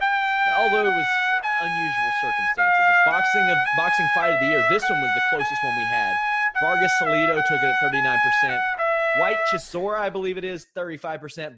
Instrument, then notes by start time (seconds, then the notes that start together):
trumpet
0.00 G5
0.84 F#5
1.43 G#5
2.57 F5
3.11 F#5
3.65 G#5
4.21 E5
4.81 F#5
5.39 G#5
6.54 F#5
7.05 E5
7.36 F#5
7.92 G#5
8.48 F#5
8.78 E5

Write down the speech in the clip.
although it was unusual circumstances, boxing of boxing fight of the year. This one was the closest one we had. Vargas Salido took it at 39 percent. Whyte Chisora, I believe it is, 35%.